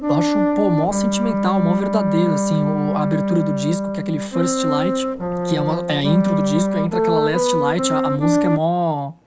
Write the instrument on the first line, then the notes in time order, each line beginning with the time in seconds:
bassoon
0.00 D4
0.90 G3
4.30 C4
5.18 F3
6.02 G3
6.90 A3
7.31 B3
7.76 C4
8.18 D4